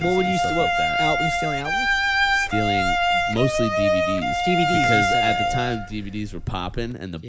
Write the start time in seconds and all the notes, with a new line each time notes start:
0.00 F5
1.64 G5
2.50 F5
3.36 D#5
4.21 F5